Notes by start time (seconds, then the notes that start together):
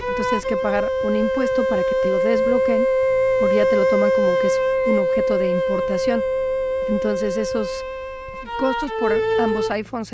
0.00 B4
0.43 C5
8.45 A#4
8.87 A4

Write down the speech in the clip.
Entonces tienes que pagar un impuesto para que te lo desbloqueen porque ya te lo toman como que es un objeto de importación. Entonces esos costos por ambos iPhones,